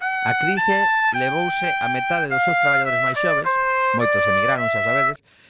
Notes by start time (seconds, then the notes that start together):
0.00 F#5
0.57 A5
1.14 G5
2.30 F5
2.85 E5
3.15 D5
3.44 C5
3.99 D5
4.57 E5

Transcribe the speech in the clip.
A crise levouse a metade dos seus traballadores máis xoves, moitos emigraron, xa sabedes,